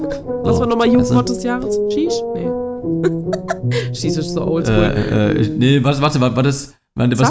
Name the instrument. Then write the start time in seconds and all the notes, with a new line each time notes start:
tuba
0.00 C#4
0.26 B3
0.43 A#3
0.83 B3
1.23 F#3
1.63 G#3
2.05 A#3
2.42 B3
2.83 E3
3.25 F#3
3.62 B2
4.04 F3
4.43 F#3
4.83 C#3
5.21 D#3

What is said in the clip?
Was war nochmal Jugendwort des Jahres? Shish? Nee. Shish ist so oldschool. Äh, äh, nee, warte, warte, war, war das, was Sass?